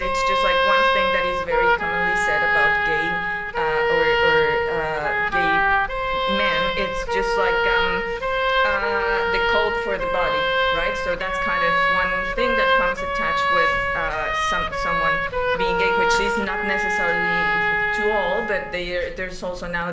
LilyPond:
\new Staff \with { instrumentName = "oboe" } { \time 4/4 \tempo 4 = 102 c''2~ c''8 ais'8 gis'4~ | gis'2 ais'2~ | ais'8 gis'8 g'4 c''2 | ais'2 c''4 ais'4~ |
ais'4 c''2 cis''4~ | cis''4 c''4 cis''2 | dis''4 cis''4 b'8 ais'4. | gis'1 | }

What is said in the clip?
It's just like one thing that is very commonly said about gay uh, or or uh, gay men. It's just like um, uh, the cult for the body, right? So that's kind of one thing that comes attached with uh, some someone being gay, which is not necessarily to all, but there, there's also now